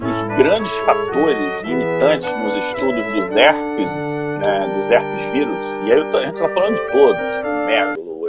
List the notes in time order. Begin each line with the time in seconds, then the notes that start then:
0.00 A2 C#4 E4 A4
0.28 D4 B4
0.57 A3 E4 A4 C#5
0.81 G#3
1.07 F#3 F#4 D#5
1.63 E3 B3 G#4 E5
2.20 B3 D4 B4 F#5
2.74 C#4 E4 E5
3.03 A4
3.28 D4 F#5
3.86 D3
4.39 G3 A#4 G5
6.34 G4 D5
6.61 A3 C5
6.86 A#3 D5 G5
7.16 C4 A#4
7.42 D4 A4 F5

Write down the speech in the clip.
dos grandes fatores limitantes nos estudos dos herpes, né, dos herpes vírus, e aí tô, a gente está falando de todos, citomegalo,